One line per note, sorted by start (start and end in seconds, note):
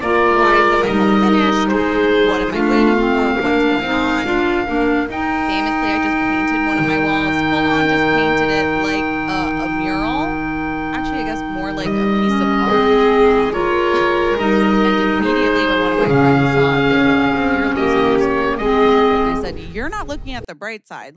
0.00 0.42 A#3
0.00 0.86 F4
0.00 1.71 A#4
0.00 0.85 D5
0.42 0.84 G#3
0.86 1.70 G3
0.86 2.53 D#4
0.86 1.68 D#5
1.68 2.53 G#3
1.68 2.53 G#4
1.68 2.52 C5
2.53 3.37 A3
2.53 2.96 D4
2.53 3.37 F4
2.53 5.08 F5
2.96 3.39 C4
3.37 3.81 A#3
3.37 3.81 D4
3.37 12.67 A#4
3.81 4.23 C4
3.81 4.24 D#4
4.24 4.67 D4
4.24 4.65 F4
4.65 5.09 A#3
4.65 5.08 D4
5.08 12.26 D#4
5.08 6.78 D#4
5.08 11.85 G5
6.78 11.83 D#3
11.83 12.68 G3
11.83 13.52 D#5
12.26 12.68 C#4
12.68 14.36 G#3
12.68 13.52 C4
12.68 13.52 G#4
13.52 14.36 F4
13.52 15.21 A#4
13.52 14.37 C#5
14.36 15.21 G3
14.36 16.07 D#4
14.36 15.22 D#5
15.21 16.05 G#3
15.21 17.76 G#4
15.21 16.08 C5
16.06 16.89 C#3
16.06 18.60 C#4
16.06 17.75 F5
16.89 17.31 C#4
17.35 17.77 C4
17.75 18.59 A#3
17.75 18.59 G4
17.75 18.17 D#5
18.19 18.57 C#5
18.57 19.43 G#3
18.57 19.45 C4
18.57 19.43 G#4
18.57 19.42 D#5